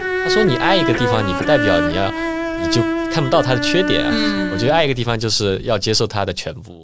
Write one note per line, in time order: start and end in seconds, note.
0.00 0.47 F#4
0.47 0.95 E4
0.97 1.19 B3
1.19 1.43 C#4
1.43 1.90 D4
1.90 3.33 E4
3.35 4.78 D4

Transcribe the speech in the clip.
他说：“你爱一个地方，你不代表你要，你就看不到它的缺点啊。我觉得爱一个地方就是要接受它的全部。